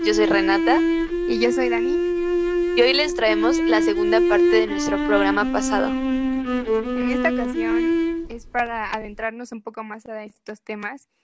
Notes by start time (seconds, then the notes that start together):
0.00 E4
1.09 F4
3.27 E4
3.94 F4
4.68 D4
5.38 C4
6.45 B3
6.65 A3
6.83 B3
7.54 E4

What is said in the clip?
Yo soy Renata Y yo soy Dani. y hoy les traemos la segunda parte de nuestro programa pasado. En esta ocasión es para adentrarnos un poco más a estos temas